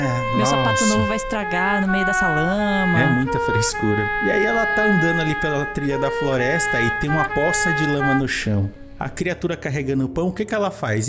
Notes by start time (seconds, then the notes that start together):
0.00 C5
1.40 G#4
1.86 F#4
2.57 G#4
3.26 A#4
3.72 G#4
5.89 A#4
6.37 G#4
7.07 G4
7.28 G#4
7.98 G4